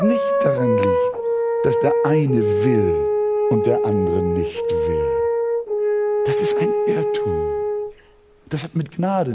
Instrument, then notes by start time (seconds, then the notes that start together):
horn
0.00 C#5
0.57 B4
1.14 A#4
2.26 G#4
4.54 A#4
5.67 G#4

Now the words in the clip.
nicht daran liegt, dass der eine will und der andere nicht will. Das ist ein Irrtum. Das hat mit Gnade